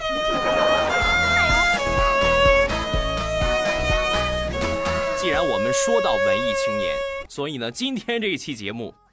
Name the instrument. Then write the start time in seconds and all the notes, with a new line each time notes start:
violin
0.00 D#5
0.89 F5
1.77 C#5
2.68 D#5
4.52 C#5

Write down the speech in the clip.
既然我们说到文艺青年，所以呢，今天这一期节目，